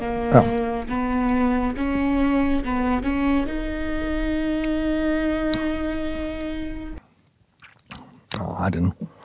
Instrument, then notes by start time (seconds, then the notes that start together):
viola
0.00 A#3
0.88 B3
1.76 C#4
2.64 B3
3.03 C#4
3.46 D#4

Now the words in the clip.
Ja. Nej, den,